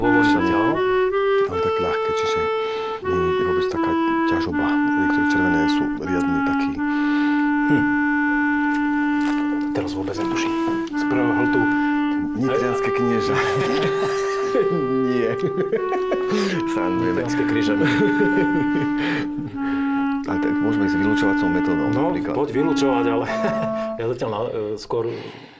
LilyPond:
\new Staff \with { instrumentName = "clarinet" } { \time 4/4 \tempo 4 = 80 d'8 e'8 fis'8 g'8 a'2 | fis'4 e'4 d'2 | cis'4 d'2.~ | d'4. e'4 d'4.~ |
d'8 g'2.~ g'8~ | g'4 fis'4 e'4 d'4~ | d'2 cis'4 d'4~ | d'2 cis'4 a4 | }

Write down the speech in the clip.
vo nie. zatiaľ, no? Ale také ľahké, čiže nie je vôbec taká ťažoba. Niektoré červené sú riadny taký... Teraz vôbec netuším. Z prvého hltu Nitrianské knieža. nie. Srandujeme. Nitrianské križanie. Ale tak môžeme ísť vylúčovacou metódou No, napríklad. poď vylúčovať, ale ja zatiaľ na, skôr